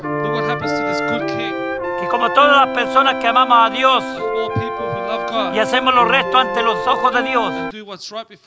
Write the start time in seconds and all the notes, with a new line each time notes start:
0.00 D3 F4 A4 D5
0.60 D4 A4 D5 F5
1.17 E4 G4 G5
1.50 C5
1.79 F4 A5
2.39 C4 E4 G5
4.18 A3 F4 F5
4.49 G5
4.75 A#3 D5
5.34 C4 E4 C5
5.94 F3 F4 A5
6.23 G3
6.54 A3
6.85 A#3
7.12 C4 E4 G5
7.43 A#4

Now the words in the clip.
look what happens to this good king. Que como todas las personas que amamos a Dios Like all people who love God y hacemos lo recto ante los ojos de Dios, right